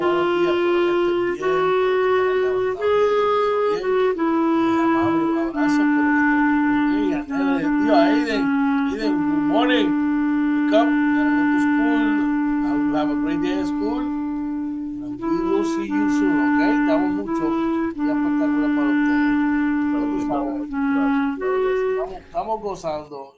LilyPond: \new Staff \with { instrumentName = "clarinet" } { \time 4/4 \tempo 4 = 87 f'2 fis'2 | gis'4. fis'8 e'2 | d'2~ d'8 cis'8 d'4 | cis'4 d'2.~ |
d'1~ | d'2 e'4 d'4~ | d'4 e'4 d'2~ | d'2 cis'4 fis'4 | }